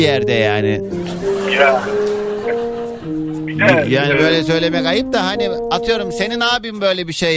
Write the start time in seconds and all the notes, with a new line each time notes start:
0.00 G#3
0.58 G3
0.90 F3
1.21 G3
1.84 G#3
2.42 A#3
3.01 D#3
4.13 D#4
4.71 C4
5.34 A#3